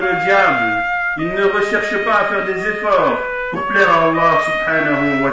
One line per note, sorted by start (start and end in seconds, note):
0.00 1.18 F5
1.18 2.94 D#5
2.97 3.55 B4
3.55 4.13 C#5
4.13 4.71 D#5
4.71 5.30 E5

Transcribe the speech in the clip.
le diable. Ils ne recherchent pas à faire des efforts pour plaire à Allah subhanahu wa